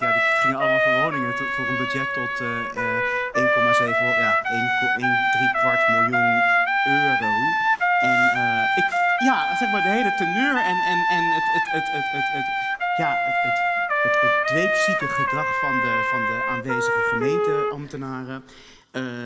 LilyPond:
\new Staff \with { instrumentName = "trumpet" } { \time 4/4 \tempo 4 = 108 e''4 dis''4 cis''2~ | cis''4 b'4 d''4 e''4 | fis''4 g''4 e''4 f''4 | g''4 a''4 f''4 g''4 |
f''8 g''2~ g''8 a''4~ | a''4 g''2 f''4~ | f''4 d''4 dis''4 cis''8 c''8~ | c''2 ais'4 gis'4 | }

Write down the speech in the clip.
Ja, die gingen allemaal voor woningen voor een budget tot eh, eh, 1,7, ja, 1, 3 kwart miljoen euro. En eh, ik, ja, zeg maar de hele teneur en, en, en het, het, het, het, het, het, ja, het, het, het, het dweepzieke gedrag van de, van de aanwezige gemeenteambtenaren. eh,